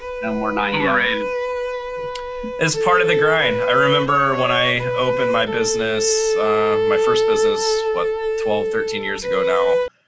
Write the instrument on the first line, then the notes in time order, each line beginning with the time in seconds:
violin
0.00 B4
2.72 A4
3.39 B4
4.07 C#5
4.79 B4
5.46 A4
9.22 B4